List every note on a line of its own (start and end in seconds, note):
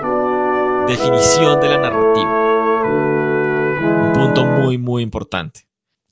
0.00 0.95 B3
0.00 0.94 D4
0.00 0.94 F#4
0.00 0.96 D5
0.94 1.90 G#3
0.94 1.89 B3
0.94 2.81 E4
0.94 1.45 E5
1.45 1.91 D5
1.89 3.76 A3
1.89 2.84 A3
1.89 2.82 C#5
2.82 3.77 D3
2.82 3.79 F#4
2.82 4.70 B4
3.77 4.70 E3
3.77 4.70 G#3
3.77 4.23 E4
4.23 4.70 D4